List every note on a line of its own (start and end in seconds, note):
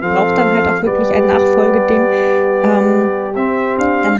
0.00 0.84 F3
0.00 0.81 C4
0.00 0.82 A4
0.00 0.84 F5
0.81 3.35 G3
0.81 3.31 B3
0.81 4.16 G4
0.81 3.35 D5
3.35 3.76 C4
3.35 4.17 C4
3.35 3.77 E5
3.77 4.17 D4
3.77 4.17 F5